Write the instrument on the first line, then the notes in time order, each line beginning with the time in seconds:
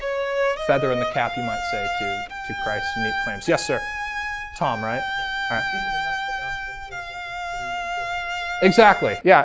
violin
0.00 C#5
0.56 D#5
1.13 F5
2.29 G5
3.45 G#5
4.60 G5
6.90 F5